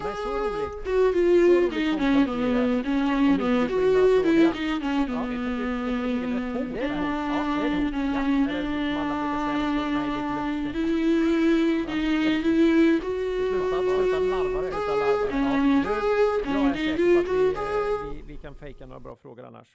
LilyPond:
\new Staff \with { instrumentName = "viola" } { \time 4/4 \tempo 4 = 106 gis'4. fis'8 f'4 dis'8 cis'8 | b4 cis'4 b8 fis'4 e'8 | dis'8 cis'8 b2. | d'2 cis'4 d'4~ |
d'2. e'4~ | e'4 dis'4 e'4 fis'4~ | fis'2 gis'4 cis'4 | gis'4 cis'8 dis'8 f'8 fis'8 gis'4 | }